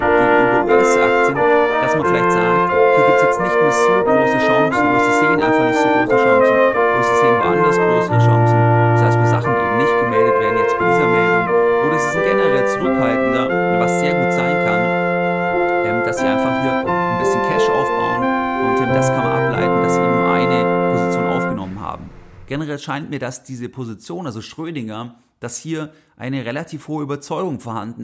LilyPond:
<<
  \new Staff \with { instrumentName = "trumpet" } { \time 4/4 \tempo 4 = 89 ais'4 f''4 d''4 c''4 | f''4 d''4 dis''4 f''4 | g''4 f''8 dis''8 d''4 c''4 | ais'2 d''4 c''4 |
f''4 d''2 e''4 | f''1 | g''4 a''2 g''4~ | g''4 f''2. | }
  \new Staff \with { instrumentName = "horn" } { \time 4/4 f'2 ais'4 a'4 | c''4 ais'4. a'8 ais'4~ | ais'4 c''4 ais'4 a'4 | f'2 ais'4 c''8 ais'8 |
a'4 ais'4 b'4 c''4~ | c''1~ | c''2.~ c''8 g'8 | c''8 ais'8 a'2. | }
  \new Staff \with { instrumentName = "trombone" } { \time 4/4 d'4 c'4 d'8 dis'8 f'4~ | f'2 dis'4 f'4 | dis'8 d'8 c'4 f'4. dis'8 | d'2 f'2~ |
f'2 g'2 | a'1 | e'4 f'2. | e'4 c'2. | }
  \new Staff \with { instrumentName = "tuba" } { \time 4/4 ais4 a4 ais4 f4 | a4 ais4 c'4 d'4 | dis'4 a4 ais4 f4 | ais,2 ais4 a4 |
f4 ais4 g4 c'4 | f2. f'4 | c'4 f8 g8 a8 ais8 c'4 | c4 f2. | }
>>